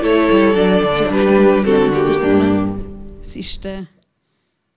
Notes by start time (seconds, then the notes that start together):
0.00 A3 E4 A4 C#5
0.31 G3
0.54 F#3 D4 D5
0.82 D3
1.09 G3 G4 B4
1.63 D3 C4 F#4 A4
1.93 A#3 G4
2.21 G2 D4